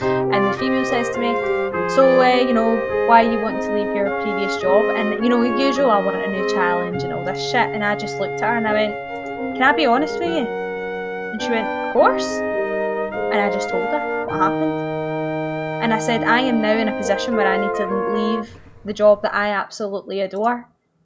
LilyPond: <<
  \new Staff \with { instrumentName = "trumpet" } { \time 4/4 \tempo 4 = 104 c''8 d''8 dis''4 f''4 c''8 d''8 | dis''2. f''4 | dis''4 cis''4 dis''2 | f''1~ |
f''4.~ f''16 fis''2 g''16~ | g''8. dis''2 f''4~ f''16~ | f''8. g''2.~ g''16~ | g''2 f''8. dis''16 cis''4 | }
  \new Staff \with { instrumentName = "horn" } { \time 4/4 g'4 c''2~ c''8 b'8 | c''2 gis'2~ | gis'8 fis'8 f'4 ais'4 gis'4~ | gis'2.~ gis'8. ais'16 |
gis'16 ais'16 gis'16 ais'2. b'16~ | b'8. g'8 gis'8 ais'4 c''4 ais'16~ | ais'1~ | ais'4 c''2 ais'4 | }
  \new Staff \with { instrumentName = "trombone" } { \time 4/4 dis'8 f'8 g'4 f'8 g'8 gis'4 | g'4 gis'4 dis'4 cis'4 | c'4 cis'2 c'4 | cis'1~ |
cis'2.~ cis'8. d'16~ | d'8. dis'2. d'16~ | d'8. dis'2.~ dis'16~ | dis'2 f'2 | }
  \new Staff \with { instrumentName = "tuba" } { \time 4/4 c4 c'8 ais8 gis8 g8 f4 | c'8 ais8 gis8 ais8 c'4 cis'4 | gis4 ais8 gis8 fis4 gis4 | cis2. cis'4~ |
cis'16 c'8 ais8 fis16 gis16 fis2 b16~ | b8. c'4 g4 gis4 ais16~ | ais8. dis2.~ dis16 | dis'8 d'8 c'8 ais8 a4 ais4 | }
>>